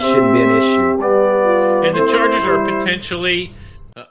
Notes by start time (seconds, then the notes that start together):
0.00 C4 G4 E5
0.98 G3 B3 D5
1.44 F4
1.93 A3 C4 E4 C5
2.41 G3 E4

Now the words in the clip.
shouldn't be an issue. And the Chargers are potentially a,